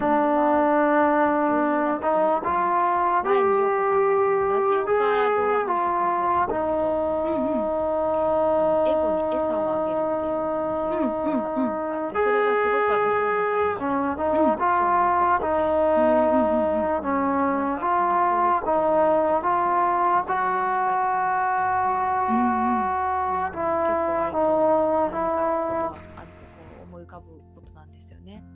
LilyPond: \new Staff \with { instrumentName = "trombone" } { \time 4/4 \tempo 4 = 74 d'2~ d'8 dis'8 f'4 | g'2 gis'4 f'4 | dis'1~ | dis'2. gis'4~ |
gis'4 cis'8 dis'8 f'4 dis'4~ | dis'4 cis'4 f'4 dis'4 | f'4 fis'2.~ | fis'4 e'4 dis'4 e'4 | }